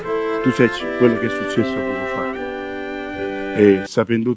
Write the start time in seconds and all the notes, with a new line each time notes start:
0.00 A3 E4 A4 C5
0.41 F4
0.79 B3 E4 G4 D5
1.18 D4
1.56 C4 E5
2.33 B3 D4 G5
3.13 G3 B4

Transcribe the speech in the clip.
tu sai quello che è successo poco fa. E sapendo